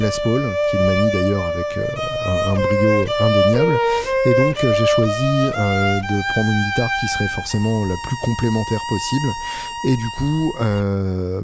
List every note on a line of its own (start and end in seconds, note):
0.00 1.96 D5
1.96 2.56 D#5
2.56 3.05 C5
3.07 3.54 D5
3.54 4.03 A#4
4.04 4.53 C5
4.55 5.04 D5
5.04 5.53 D#5
5.53 6.02 F5
6.02 7.48 G5
7.48 10.80 A#5